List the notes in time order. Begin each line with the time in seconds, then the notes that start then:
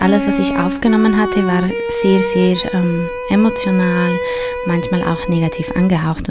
0.00 C#4
0.85 F#4
1.68 A#4
2.52 B4